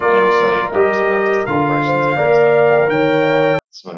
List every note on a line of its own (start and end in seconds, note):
0.00 0.73 A#3
0.00 0.72 F4
0.00 1.81 A#4
0.00 0.72 D5
0.73 1.46 G3
0.73 1.46 G4
0.73 1.45 D#5
1.45 2.18 D3
1.45 2.17 F4
1.45 2.89 F5
1.85 2.16 C5
2.16 2.87 A#3
2.16 3.59 A#4
2.16 2.88 D5
2.87 3.59 D#3
2.87 3.59 C#5
2.87 3.59 G5